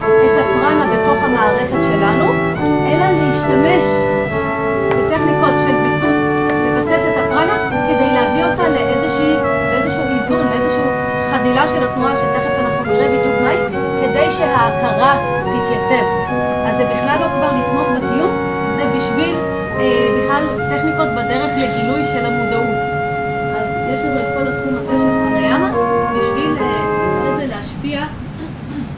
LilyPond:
<<
  \new Staff \with { instrumentName = "trumpet" } { \time 4/4 \tempo 4 = 70 cis''4 d''4 e''4 fis''4 | e''2 d''2 | e''8 fis''8 g''4 fis''4 e''8 fis''8 | dis''2 cis''4 f''4 |
fis''8. gis''4~ gis''16 ais''4 gis''4~ | gis''4 fis''4. dis''4. | f''1~ | f''4 dis''4 cis''4 c''4 | }
  \new Staff \with { instrumentName = "horn" } { \time 4/4 a'2 g'4 fis'4 | b'4 a'8 g'8 fis'4 a'4~ | a'4 b'4 cis''2 | b'2 cis''4 b'4 |
ais'8. b'16 cis''8. b'16 ais'4 dis''4 | cis''8 b'8 ais'2 gis'4~ | gis'1~ | gis'2 ais'4 dis'4 | }
  \new Staff \with { instrumentName = "trombone" } { \time 4/4 e'4 a8 b8 cis'4 d'4~ | d'4 cis'4 d'4 fis'4 | e'4 d'4 cis'2 | fis'2. gis'4 |
cis'8 fis'4 f'8 fis'2 | f'4 cis'2 c'4 | cis'1~ | cis'4 dis'4 f'8 g'8 gis'4 | }
  \new Staff \with { instrumentName = "tuba" } { \time 4/4 a8 g8 fis4 e4 d4 | g4 a4 d4 d'4 | cis'4 b4 ais2 | b2 ais4 gis4 |
fis4 cis4 fis4 b4 | cis'4 fis2 gis4 | cis1 | cis'4 c'4 ais4 gis8 fis8 | }
>>